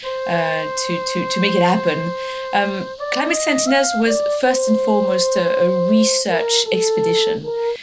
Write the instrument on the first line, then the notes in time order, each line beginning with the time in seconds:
horn
0.02 C5
2.98 D5
3.31 D#5
3.67 F5
4.06 D5
4.44 C5
6.29 A#4
6.65 A4
7.43 A#4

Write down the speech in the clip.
uh, to, to, to make it happen. Um, Climate Sentinels was first and foremost a, a research expedition.